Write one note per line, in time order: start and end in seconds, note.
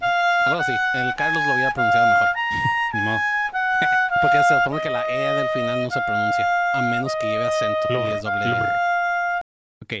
0.01 0.57 F5
0.57 1.16 F#5
1.17 1.75 G#5
1.75 2.34 F5
2.34 2.92 A#5
2.92 3.51 G#5
3.52 4.10 F#5
4.10 4.68 F5
4.70 5.88 D#5
5.89 7.03 F5
7.03 8.21 D#5
8.25 9.41 F5